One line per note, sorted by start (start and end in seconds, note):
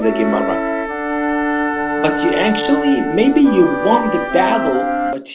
0.00 0.86 C#4
0.00 0.44 F#4
0.00 3.43 A4
0.00 0.86 E5
0.44 0.87 E4
0.86 1.72 D4
0.86 4.28 D4
0.86 3.43 F#5
1.73 3.42 D3
3.42 4.28 B3
3.42 5.13 G4
3.42 4.29 D5
4.28 4.71 C4
4.28 5.13 C4
4.28 4.72 E5
4.72 5.13 D4
4.72 5.13 F5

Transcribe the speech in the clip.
the Gemara. But you actually, maybe you won the battle, but